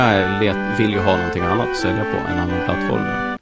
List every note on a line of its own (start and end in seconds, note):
0.00 0.43 D4
0.00 0.90 D4
0.00 0.45 A4
0.00 0.45 F#5
0.43 0.88 G3
0.43 0.90 B4
0.43 0.91 G5
0.90 1.37 A3
0.90 1.37 A4
0.90 1.35 C5
0.90 1.36 F#5
1.37 1.80 B3
1.37 1.58 G4
1.37 1.59 D5
1.37 2.23 G5
1.58 1.78 F#4
1.58 1.80 B4
1.78 2.00 C#4
1.78 2.00 E4
1.78 2.47 A4
2.00 2.22 A3
2.00 2.26 C#4
2.23 2.92 D4
2.23 2.49 D4
2.23 2.46 F#5
2.47 2.69 B3
2.47 2.69 B4
2.47 2.92 G5
2.69 3.36 G3
2.69 2.92 C#5
2.92 3.37 B3
2.92 3.37 D5
2.92 3.36 F#5